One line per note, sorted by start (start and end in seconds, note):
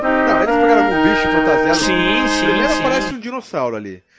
0.00 0.45 C4
0.00 0.44 D#4
0.00 0.46 G4
0.00 0.46 D#5
0.45 0.89 A#3
0.45 0.90 D4
0.45 1.80 A#4
0.45 0.90 F5
0.90 1.31 D#4
0.90 3.11 D#4
0.90 1.79 G5
1.31 1.75 D#3
1.80 3.11 G#3
1.80 3.11 C5
1.80 3.11 G#5